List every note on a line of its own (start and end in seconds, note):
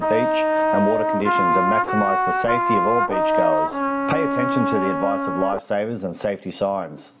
0.01 1.24 D#4
1.24 1.86 F4
1.86 2.47 F#4
2.47 3.09 F4
3.10 3.71 D#4
3.71 5.56 C#4